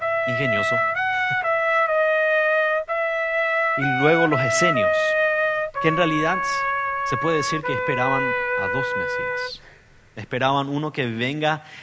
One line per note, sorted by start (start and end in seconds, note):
0.00 0.95 E5
0.95 1.42 F#5
1.43 1.87 E5
1.87 2.83 D#5
2.88 3.81 E5
3.81 4.28 F#5
4.30 4.74 E5
4.74 5.69 D#5
5.74 7.62 C#5
7.62 9.53 B4